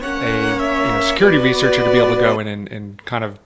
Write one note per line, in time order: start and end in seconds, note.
0.00 1.20 A#3
0.00 1.19 C#4
0.00 1.18 C#5
0.00 0.58 F#5
0.58 1.17 E5
1.19 2.36 B3
1.19 2.36 F#4
1.19 2.36 B4
1.19 2.36 D5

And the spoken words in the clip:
a you know security researcher to be able to go in and, and kind of